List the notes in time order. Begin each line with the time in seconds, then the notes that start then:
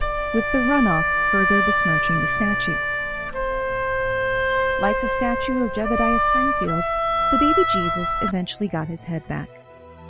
0.00 D5
3.33 C5
5.83 D5
6.67 E5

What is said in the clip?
with the runoff further besmirching the statue. Like the statue of Jebediah Springfield, the baby Jesus eventually got his head back.